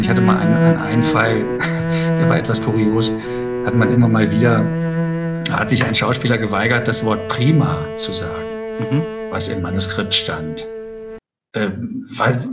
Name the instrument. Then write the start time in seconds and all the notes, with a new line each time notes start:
cello
0.01 F#3
0.40 E3
0.78 D#3
1.20 B2
1.62 E3
2.40 A2
3.21 B2
3.99 E3
5.61 A3